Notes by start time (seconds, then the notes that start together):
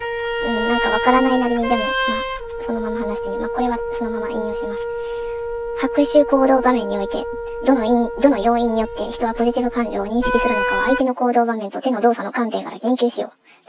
0.00 A#4
1.62 C5
2.40 A#4
10.21 B4